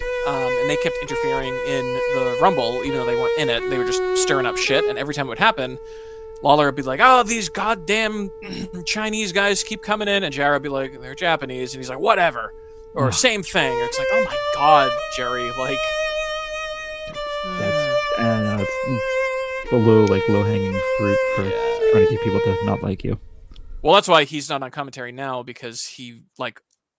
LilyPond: \new Staff \with { instrumentName = "violin" } { \time 4/4 \tempo 4 = 84 b'4. ais'8 b'2 | ais'4 fis'4. gis'8 a'4~ | a'1~ | a'1~ |
a'2. ais'8 c''8 | d''4 dis''2. | d''2 c''4. ais'8~ | ais'4 c''4 ais'8 a'8 ais'4 | }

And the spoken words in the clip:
um, and they kept interfering in the Rumble, even though they weren't in it. They were just stirring up shit. And every time it would happen, Lawler would be like, "Oh, these goddamn Chinese guys keep coming in," and J.R. would be like, "They're Japanese," and he's like, "Whatever," or. "Same thing," or it's like, "Oh my god, Jerry!" Like, That's that's uh, and uh, it's below like low hanging fruit for yeah. trying to get people to not like you. Well, that's why he's not on commentary now because he like